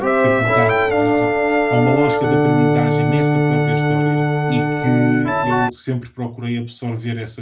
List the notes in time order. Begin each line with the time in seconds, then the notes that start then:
0.00 C4 G4 C5 E5
0.46 C#4 E4 A4
0.69 G5
0.90 D4 F5
2.22 D3 F#5
4.82 D4
5.24 C#4 E4 A5
5.50 F#4